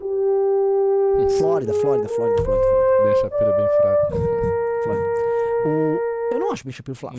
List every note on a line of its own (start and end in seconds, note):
0.00 1.63 G4
1.63 2.04 G#4
2.06 2.45 A#4
2.45 3.27 C5
3.31 4.11 D5
4.11 6.58 A#4